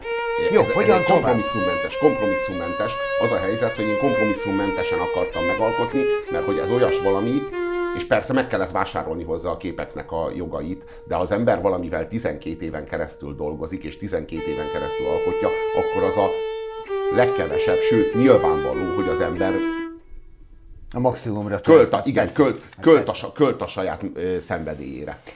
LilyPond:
\new Staff \with { instrumentName = "violin" } { \time 4/4 \tempo 4 = 96 ais'4 c''4 cis''4 c''4 | cis''2 c''4 ais'4~ | ais'8 c''8 ais'8 gis'8 g'2 | f'4 ais'2.~ |
ais'1~ | ais'2. a'4~ | a'2. g'4 | a'4 g'4 fis'4 e'4 | }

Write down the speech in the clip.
Jó, ez, hogyan ez egy kompromisszummentes, kompromisszummentes. Az a helyzet, hogy én kompromisszummentesen akartam megalkotni, mert hogy ez olyas valami, és persze meg kellett vásárolni hozzá a képeknek a jogait, de ha az ember valamivel 12 éven keresztül dolgozik, és 12 éven keresztül alkotja, akkor az a legkevesebb, sőt nyilvánvaló, hogy az ember a maximumra költ, a, igen, költ, hát költ, a, költ a saját ö, szenvedélyére.